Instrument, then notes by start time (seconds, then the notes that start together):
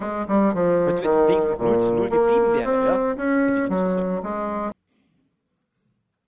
bassoon
0.00 G#3
0.28 G3
0.54 F3
1.02 D#3
1.58 A#2
2.10 A#3
2.63 C4
3.16 C#4
3.69 F#3
4.22 G#3